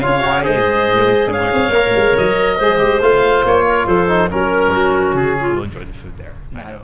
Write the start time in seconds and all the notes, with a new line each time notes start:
0.00 C#4 F4 C#5 F5
0.21 F#4
0.43 G#3 G#4 C5 D#5
1.27 C#4 C#5 F5
1.53 C4
1.69 A#3 A#4
1.95 G#3
2.17 F#3 D#5
2.56 G#3 G#4 C5
2.78 G4
3.01 A3 F4 F5
3.44 A#3 C#5
3.67 A#4
3.86 F3 A4 C5
4.08 D#4
4.30 F#3 C#4 A#4
4.72 F#4
5.13 C#3 G#4
5.40 F4